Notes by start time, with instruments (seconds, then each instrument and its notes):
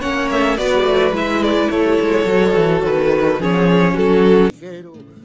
0.00 cello A#3, viola C#4, violin C#5 F#5
0.31 violin E5
0.57 cello B3, viola F#4, violin B4 D5
0.83 cello A3
1.11 cello G#3, viola E4, violin E5
1.43 violin D5
1.69 cello A3, violin A4 C#5
2.01 cello G#3
2.25 cello F#3, viola F#4
2.55 cello E3
2.82 cello D#3, violin B4
3.39 cello F3, viola C#4, violin G#4 C#5
3.94 cello F#3, violin F#4 A4